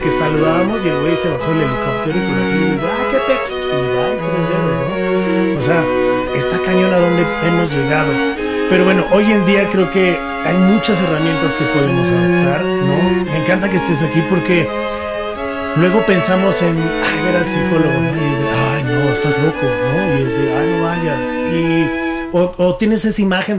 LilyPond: <<
  \new Staff \with { instrumentName = "violin" } { \time 4/4 \tempo 4 = 86 b'8 cis''8 dis''4 e''4 fis''4 | e''4 dis''4 cis''2 | b'4 dis''4 f''4 fis''4 | gis''2 f''2 |
fis''4 gis''4 ais''4 gis''4~ | gis''4 dis''4 e''2 | fis''4 gis''4 a''4 fis''4 | gis''4 a''2 gis''4 | }
  \new Staff \with { instrumentName = "violin" } { \time 4/4 fis'4 b'2 ais'4 | b'8 cis''8 dis''8 b'4. ais'4 | fis'4 b'2 ais'4 | gis'4 c''4 cis''2~ |
cis''2. c''8 ais'8 | c''2 cis''2 | b'2 cis''4 a'4 | b'4 a'4 b'2 | }
  \new Staff \with { instrumentName = "viola" } { \time 4/4 dis'8 e'8 fis'4 gis'4 cis'4 | gis'4 fis'4 gis'4 fis'8 e'8 | dis'4 fis'4 gis'4 cis'4 | dis'4 gis'2. |
cis'8 dis'8 f'4 fis'8 f'8 dis'8 cis'8 | dis'4 gis'2 a'4 | dis'4 e'2 d'4~ | d'4 e'4 b4 e'4 | }
  \new Staff \with { instrumentName = "cello" } { \time 4/4 b,4 b8 ais8 gis4 fis4 | gis8 ais8 b4 e4 fis4 | b,4 b4 gis4 ais4 | c'4 gis4 cis'4. c'8 |
ais4 f4 fis4 gis4~ | gis2 cis'4 a8 b8 | a8 gis8 fis8 e8 a4 d'8 cis'8 | b4 cis'4 dis'4 e'4 | }
>>